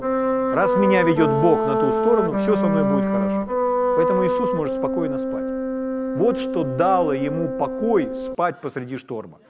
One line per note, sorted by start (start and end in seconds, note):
0.00 0.58 C4
0.58 1.15 B3
1.15 2.30 A3
2.30 3.46 G3
3.46 4.61 B3
4.61 8.35 C4